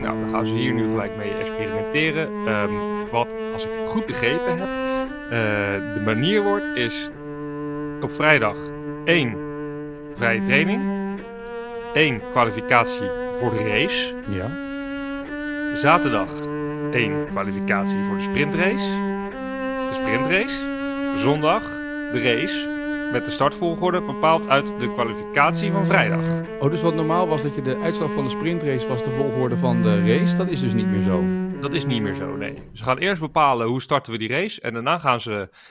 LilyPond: \new Staff \with { instrumentName = "cello" } { \time 4/4 \tempo 4 = 59 a,4 a4 gis4 a4 | b8 c'8 d'2 d4~ | d2 g4 ais4 | b2 cis'4 d'4 |
d4 g2 c'4 | cis'4 d'2 gis4~ | gis4 e4 a4 gis4 | a4 f4 fis4 cis4 | }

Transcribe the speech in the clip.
Nou, dan gaan ze hier nu gelijk mee experimenteren. Um, wat, als ik het goed begrepen heb, uh, de manier wordt, is op vrijdag één vrije training één kwalificatie voor de race. Ja. Zaterdag één kwalificatie voor de sprintrace. De sprintrace. Zondag de race met de startvolgorde bepaald uit de kwalificatie van vrijdag. Oh, dus wat normaal was dat je de uitslag van de sprintrace was de volgorde van de race, dat is dus niet meer zo? Dat is niet meer zo, nee. Ze gaan eerst bepalen hoe starten we die race en daarna gaan ze